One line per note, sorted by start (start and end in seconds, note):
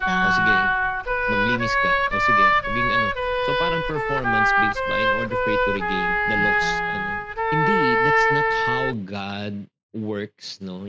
0.00 1.03 F#4
1.06 1.58 B4
1.58 2.10 C#5
2.10 2.62 D5
2.62 3.15 C#5
3.15 3.94 B4
3.94 4.20 A4
4.23 4.75 G4
4.75 5.27 C5
5.30 5.79 B4
5.79 7.36 G#4
7.36 8.94 A4